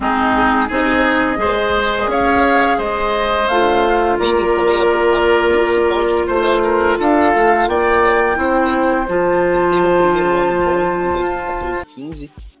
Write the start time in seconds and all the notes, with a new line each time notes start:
0.00 G#3 C4 D#4 G#4
0.68 C4 D#4 G#4 D#5
1.36 G#3 G#4 C5
2.07 C#4 C#5 F5
2.77 G#3 C5 D#5
3.48 A3 F4 F5
4.18 A#3 A#4 D5
6.26 A3 C5
6.63 A#4
6.99 D4 A4 F5
7.34 A3
7.67 A#3 D5 G5
8.35 C4 E4 C5
9.08 F3 F4 A5
11.18 F4